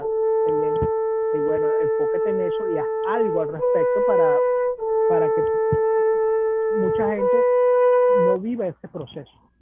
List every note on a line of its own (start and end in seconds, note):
0.00 3.58 A4
3.58 4.78 B4
4.78 7.17 A4
7.17 8.36 B4